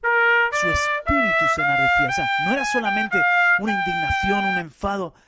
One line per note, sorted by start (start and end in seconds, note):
0.03 0.51 A#4
0.51 1.03 D5
1.06 1.57 E5
1.57 2.08 F5
2.08 2.56 G5
2.56 2.82 G#5
2.84 3.10 G5
3.10 3.62 F5
3.66 4.62 G5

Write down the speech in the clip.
su espíritu se enardecía. O sea, no era solamente una indignación, un enfado,